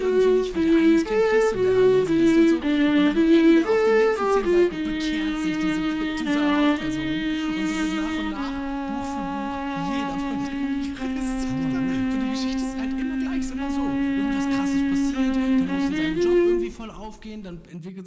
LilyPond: \new Staff \with { instrumentName = "viola" } { \time 4/4 \tempo 4 = 115 fis'4 e'4 a'4 fis'4 | e'4 d'4 e'4 a'4 | g'8 f'8 dis'2. | d'4 dis'2. |
cis'1~ | cis'4 c'2.~ | c'2 cis'2~ | cis'4 c'4 cis'8 dis'8 f'4 | }